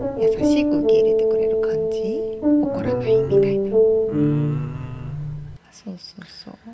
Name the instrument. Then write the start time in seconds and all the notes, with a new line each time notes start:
tuba
0.00 C#4
0.16 A3
0.40 D4
0.82 A3
2.42 D4
2.63 C#4
2.85 B3
3.05 A3
3.30 G3
3.71 A3
4.11 D3